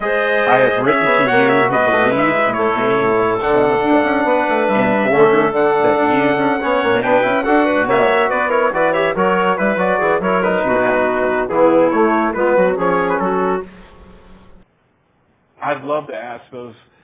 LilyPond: <<
  \new Staff \with { instrumentName = "trumpet" } { \time 4/4 \tempo 4 = 141 dis''2 e''4 fis''8 e''8 | dis''4 e''4 cis''2 | fis''2. e''4~ | e''4 fis''2.~ |
fis''8 g''4 fis''4 e''4 d''8 | cis''8 d''8 e''8 cis''4 b'8 d''4 | cis''8 b'2~ b'8 gis'4 | cis''4 b'4 cis''8. b'16 a'4 | }
  \new Staff \with { instrumentName = "clarinet" } { \time 4/4 c''2 cis''2 | b'2 a'2~ | a'2 b'2 | a'2.~ a'8 cis''8~ |
cis''8 b'4 a'8 b'8 cis''4 b'8 | ais'8 b'8 cis''8 ais'4 b'4 gis'8 | ais'4 fis'2 e'4~ | e'4 f'8 fis'8 gis'4 fis'4 | }
  \new Staff \with { instrumentName = "trombone" } { \time 4/4 gis'2. fis'4~ | fis'4 e'2. | d'1 | cis'4 d'2~ d'8 cis'8~ |
cis'8 d'8 e'8 fis'2~ fis'8 | e'8 fis'8 g'8 fis'4 e'8 fis'4 | e'8 dis'2~ dis'8 b4 | a4 b4 cis'2 | }
  \new Staff \with { instrumentName = "bassoon" } { \time 4/4 gis2 cis'8 b8 ais4 | b8 a8 gis4 a4 a,4 | d4 d'8 cis'8 b8 a8 g4 | a4 d4 d'4 cis'8 b8 |
ais8 b8 cis'8 d'4 ais4 b8~ | b8 e4 fis4 g8 fis8 e8 | fis4 b,2 e4 | a4 gis8 fis8 f4 fis4 | }
>>